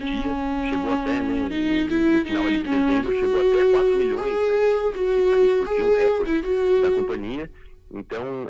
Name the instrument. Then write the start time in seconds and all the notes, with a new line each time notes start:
viola
0.00 C#4
1.50 D#4
1.90 E4
2.25 D#4
2.65 C#4
3.03 F#4
4.17 G#4
4.95 F#4
5.65 G#4
6.26 E4
6.43 F#4